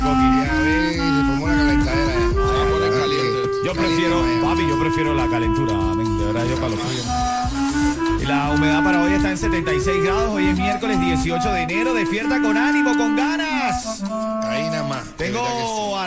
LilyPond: \new Staff \with { instrumentName = "clarinet" } { \time 4/4 \tempo 4 = 128 c'4 dis'4 cis'4 d'4 | e'8 f'8 g'2. | e'1~ | e'2. b4 |
cis'8 d'8 e'8 cis'8 d'2 | e'8 fis'8 g'4 d'8 b8 c'4 | b4 e'4 d'2~ | d'8. c'16 b8 a16 g16 a2 | }